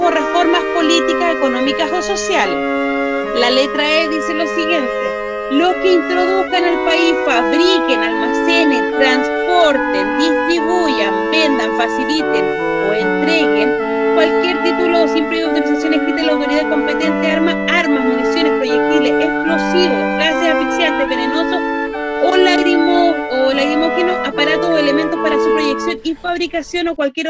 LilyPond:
<<
  \new Staff \with { instrumentName = "trumpet" } { \time 4/4 \tempo 4 = 74 dis''2. f''4 | dis''2. e''4 | fis''4 gis''4 a''4 fis''4 | gis''4 a''2 fis''4~ |
fis''4 e''2 fis''4~ | fis''4 e''2 fis''4 | g''2 a''4 fis''4~ | fis''4 e''4 d''4 cis''4 | }
  \new Staff \with { instrumentName = "violin" } { \time 4/4 ais'4 c''4. dis''8 cis''4~ | cis''4 c''2 cis''4 | b'2 a'2 | b'4 cis''2 a'4~ |
a'1 | b'2 a'2 | b'4 c''8 ais'8 a'2~ | a'4 b'4 a'8 gis'8 a'4 | }
  \new Staff \with { instrumentName = "clarinet" } { \time 4/4 g'2 gis'2~ | gis'1 | fis'4 e'2 d'4~ | d'4 e'2 fis'8 e'8 |
d'4 cis'2 d'4~ | d'2 cis'4 d'4~ | d'4 e'2 d'4~ | d'4 b4 e'2 | }
  \new Staff \with { instrumentName = "bassoon" } { \time 4/4 dis'4 c'4 gis4 cis'4 | gis2. cis'4 | dis'4 e'4 cis'4 d'4 | b4 a2 d8 e8 |
fis8 d8 a2 d'8 cis'8 | b8 a8 g4 a4 d4 | g4 c'4 cis'4 d'4~ | d'4 gis4 e4 a4 | }
>>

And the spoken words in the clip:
o reformas políticas, económicas o sociales. La letra E dice lo siguiente, los que introduzcan al país, fabriquen, almacenen, transporten, distribuyan, vendan, faciliten o entreguen cualquier título o sin previa autorización escrita de la autoridad competente arma, armas, municiones, proyectiles, explosivos, gases asfixiantes, venenosos o, lagrimo, o lagrimógeno, aparato o elementos para su proyección y fabricación o cualquier